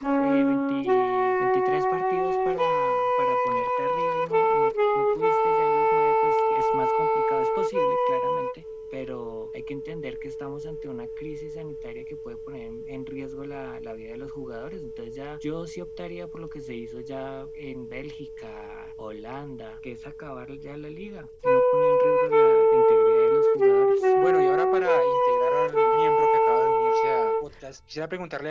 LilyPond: \new Staff \with { instrumentName = "saxophone" } { \time 4/4 \tempo 4 = 70 cis'4 fis'2 b'4~ | b'4 a'8 gis'8 a'2~ | a'4 b'4 a'2~ | a'1~ |
a'1~ | a'1~ | a'4 b'4 a'4. g'8 | fis'4 b'4 a'2 | }